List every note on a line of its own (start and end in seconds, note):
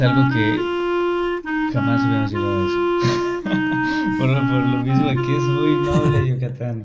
0.03 0.30 C#4
0.30 0.56 D#4
0.56 1.42 F4
1.43 1.71 D#4
1.72 2.29 C#4
2.32 3.42 F4
3.42 4.28 D#4
4.29 4.85 C#4
4.85 5.13 C4
5.14 6.28 F4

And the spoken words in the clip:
algo que jamás hubiéramos llegado a eso. por, por, lo mismo que es muy noble Yucatán